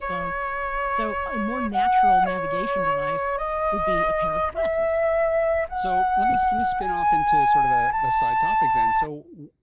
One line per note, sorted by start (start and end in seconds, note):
0.00 1.70 C#5
1.71 2.25 F#5
2.25 3.38 C#5
3.38 4.51 D#5
4.54 5.67 E5
5.69 6.80 F#5
6.80 7.91 G#5
7.91 9.04 A5